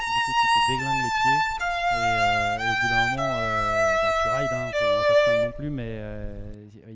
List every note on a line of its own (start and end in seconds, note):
0.00 0.78 A#5
0.78 1.57 A5
1.59 2.57 F5
2.57 3.17 G5
3.17 4.72 E5
4.72 5.51 D5